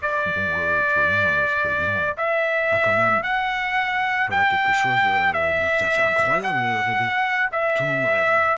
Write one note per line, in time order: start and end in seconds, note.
0.02 2.16 D5
2.17 3.22 E5
3.22 4.30 F#5
4.31 5.33 G5
5.33 6.40 E5
6.43 7.50 F#5
7.51 8.57 E5